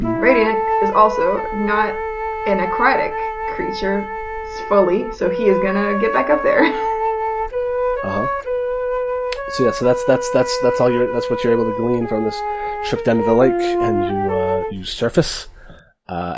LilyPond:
\new Staff \with { instrumentName = "flute" } { \time 4/4 \tempo 4 = 130 e'4 a'4 b'4 a'4~ | a'1~ | a'2.~ a'16 b'8.~ | b'16 cis''2 a'4.~ a'16~ |
a'16 b'4 cis''4 b'4.~ b'16~ | b'16 cis''4 b'2~ b'8.~ | b'2 gis'2 | ais'4 f'4. g'8 a'4 | }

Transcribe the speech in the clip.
Mm. Radiant is also not an aquatic creature fully, so he is gonna get back up there. Uh huh. So yeah, so that's that's that's that's all you're that's what you're able to glean from this trip down to the lake, and you uh you surface, uh,